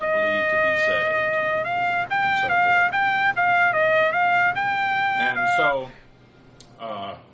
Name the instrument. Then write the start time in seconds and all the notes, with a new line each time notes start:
trumpet
0.00 D#5
1.64 F5
2.09 G5
2.49 F5
2.92 G5
3.35 F5
3.73 D#5
4.12 F5
4.55 G5
5.35 F5